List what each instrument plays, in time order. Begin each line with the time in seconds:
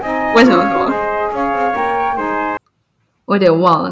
0.00 double bass C4, saxophone D#4, trumpet D#5, flute G#5
0.43 double bass C#4, saxophone F4, trumpet C#5, flute F5
0.68 saxophone F#4
0.86 double bass G#3, saxophone G#4, trumpet C5, flute D#5
1.32 double bass C#4, trumpet C#5, flute F5
1.52 double bass C4
1.73 double bass A#3, saxophone A#4, flute G5
2.15 double bass G#3, saxophone D#4, trumpet C5, flute G#5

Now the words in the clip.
为什么什么？我有点忘了。